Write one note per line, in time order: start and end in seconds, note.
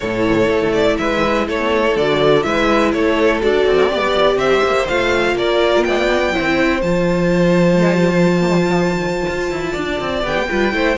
0.00 0.48 A2
0.00 1.97 E4
0.00 0.98 A4
0.00 0.72 C#5
0.48 0.97 A3
0.72 0.96 D5
0.98 1.47 G#3
0.98 1.47 B4
0.98 1.46 E5
1.47 1.96 A3
1.47 2.45 A4
1.47 1.97 C#5
1.96 2.44 D3
1.96 2.44 F#4
1.96 2.42 D5
2.42 2.93 G#3
2.42 3.41 E4
2.42 2.94 B4
2.42 2.91 E5
2.92 3.42 A3
2.92 3.91 A4
2.92 3.41 C#5
3.41 3.66 D4
3.41 3.90 F#4
3.41 4.37 D5
3.66 3.91 C4
3.90 4.36 B3
3.90 4.87 G4
3.90 4.37 D5
4.36 4.60 C4
4.36 5.35 C5
4.36 4.86 E5
4.63 4.88 A#3
4.88 5.34 A3
4.88 6.32 F4
4.88 5.36 F5
5.34 5.83 A#3
5.34 5.86 A#4
5.34 5.83 D5
5.83 6.34 B3
5.83 6.35 D5
5.83 6.81 G5
6.32 6.81 E4
6.32 9.71 C5
6.38 6.82 C4
6.81 9.26 F3
6.81 10.23 F4
6.81 10.23 A5
9.28 9.51 F4
9.51 9.75 E4
9.71 10.00 D4
9.71 10.44 D5
10.00 10.23 C4
10.23 10.47 B3
10.23 10.47 G4
10.23 10.97 G5
10.49 10.73 G3
10.49 10.72 F4
10.49 10.74 B4
10.72 10.97 A3
10.72 10.97 E4
10.72 10.97 C5